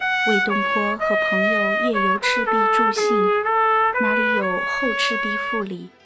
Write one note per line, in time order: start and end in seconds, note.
0.00 0.49 F#5
0.49 0.98 C#5
0.99 1.93 D#5
1.93 2.17 C#5
2.22 2.46 B4
2.46 2.95 A4
2.96 3.44 G#4
3.44 3.93 A4
3.93 4.42 B4
4.42 5.64 C#5